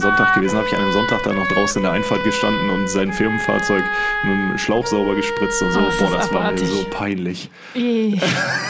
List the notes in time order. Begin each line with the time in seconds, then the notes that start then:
0.00 F#4
0.44 B4
1.29 C#5
1.74 B4
3.06 G#4
4.81 A#4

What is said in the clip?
Sonntag gewesen, habe ich an einem Sonntag da noch draußen in der Einfahrt gestanden und sein Firmenfahrzeug mit dem Schlauch sauber gespritzt und so. Oh, Boah, das das war mir abartig. so peinlich.